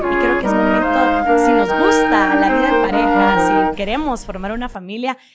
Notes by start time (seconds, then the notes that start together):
0.00 C#3 F4 G#4 C#5
0.41 G3 D#4 A#4 D#5
0.80 G#3 C5 F5
1.24 A#3 D4 A#4
1.66 D#3 D#4 G5
2.08 D#4
2.28 D4
2.47 C4 C5
2.69 A#3
2.88 G#3 D4 A#4 F5
3.14 G3
3.31 F3 D#4 G5
3.52 D#3